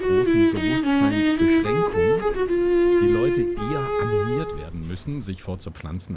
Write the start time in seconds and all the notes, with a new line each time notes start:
0.00 F#4
0.26 E4
0.57 D#4
0.83 C#4
1.10 D#4
1.37 E4
1.64 G#4
1.92 A4
2.20 G#4
2.34 F#4
2.48 F4
3.56 G#4